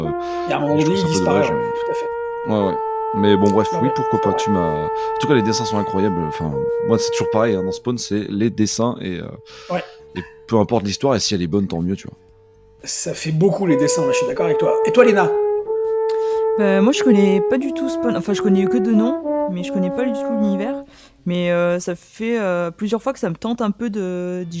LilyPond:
\new Staff \with { instrumentName = "horn" } { \time 4/4 \tempo 4 = 92 f'4 ais'2. | a'1~ | a'2 ais'2 | a'1~ |
a'1~ | a'4 b'4 a'4 gis'4 | a'2 gis'4 e'4 | fis'4 e'8 d'8 cis'2 | }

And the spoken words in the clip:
euh, Et à un moment il disparaît, ouais, tout à fait. Ouais, ouais. Mais bon, bref, Ouais, oui, pourquoi pas. vrai. Tu m'as. En tout cas, les dessins sont incroyables. Enfin, moi, c'est toujours pareil. hein, dans Spawn, c'est les dessins et. euh, Ouais. Et peu importe l'histoire, et si elle est bonne, tant mieux, tu vois. Ça fait beaucoup les dessins, là, je suis d'accord avec toi. Et toi, Léna? Bah, moi, je connais pas du tout Spawn. Enfin, je connais que deux noms, mais je connais pas du tout l'univers. Mais euh, ça fait euh, plusieurs fois que ça me tente un peu de- d'y